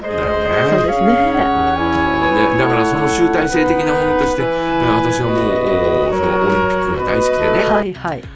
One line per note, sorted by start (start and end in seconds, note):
0.00 0.87 G#3
0.00 1.75 G#4
0.00 0.87 C5
0.00 0.87 D#5
0.87 2.18 C#4
0.87 3.48 C#5
0.87 1.31 F5
1.32 1.75 F#5
1.75 3.48 E4
1.75 2.62 G#5
2.18 2.60 B3
2.60 3.47 A3
2.60 4.36 F#5
3.48 4.38 B3
3.48 4.35 D#4
3.48 6.09 B4
4.36 5.19 E3
4.36 5.22 E4
4.36 5.24 G#5
5.19 6.06 B3
5.19 7.83 F#4
5.19 6.10 D#5
6.10 6.98 F#3
6.10 6.97 A#4
6.10 6.97 C#5
6.97 7.39 B3
6.97 7.83 B4
6.97 7.83 D#5
7.39 7.82 A3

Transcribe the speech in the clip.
だよね。い。そうですね。うんね、だからその集大成的なものとしてえー私はもうおそのオリンピックが大好きでね、はいはい。